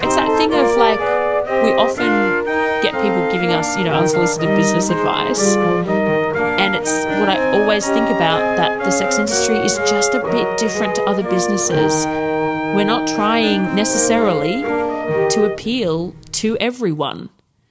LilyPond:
<<
  \new Staff \with { instrumentName = "trumpet" } { \time 4/4 \tempo 4 = 123 c''4 d''2 dis''4 | f''4 g''4 f''2 | g''8 f''8 dis''4 c''4 d''4 | dis''4 f''4 g''4 gis''4 |
ais''4 gis''4 f''4 fis''4 | f''4 dis''2 d''4 | g''1~ | g''4 f''4. dis''4. | }
  \new Staff \with { instrumentName = "horn" } { \time 4/4 g'8 a'8 ais'4 d''4 c''4 | ais'2 a'4 ais'4~ | ais'2 gis'2 | ais'2. c''8 d''8 |
dis''2 cis''2~ | cis''2 b'4 ais'4~ | ais'1 | c''2 ais'2 | }
  \new Staff \with { instrumentName = "saxophone" } { \time 4/4 dis'4 f'8 g'8 gis'4 g'4 | f'4 dis'4 c'4 d'4 | dis'8 d'8 dis'2 f'4 | dis'4 d'4 dis'2 |
g'4 gis'2 fis'4 | gis'4 ais'4 gis'4 f'4 | dis'1~ | dis'2 d'4 g'4 | }
  \new Staff \with { instrumentName = "double bass" } { \time 4/4 c'4 ais4 b4 c'4 | d'4 dis'2 ais4 | dis4 g4 gis4 g8 f8 | g8 dis8 ais4 dis'8 d'8 c'4 |
cis'4 c'4 cis'8 c'8 ais4 | gis4 fis4 gis4 ais4 | dis2. dis'8 d'8 | c'8 ais8 gis4 ais4 dis4 | }
>>